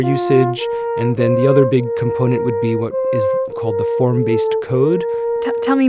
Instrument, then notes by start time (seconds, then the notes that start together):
horn
0.01 F4
0.57 A#4
1.17 C5
1.76 A#4
2.90 C5
3.49 A#4
4.08 A4
4.65 A#4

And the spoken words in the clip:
usage, and then the other big component would be what is called the form-based code. T- tell me